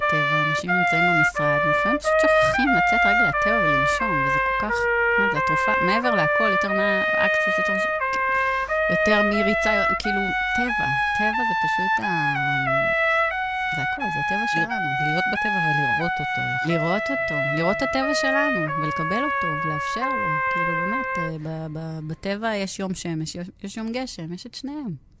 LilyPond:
\new Staff \with { instrumentName = "trumpet" } { \time 4/4 \tempo 4 = 90 d''4 f''4 d''4 dis''8. g''16 | f''4 d''4 c''4 ais'4 | c''4 d''4 dis''2 | c''4 dis''4 e''4 fis''4 |
gis''4 a''4 gis''8 fis''8 e''4 | fis''4 gis''4 fis''4 gis''4 | fis''4 e''2 dis''4 | cis''2 c''2 | }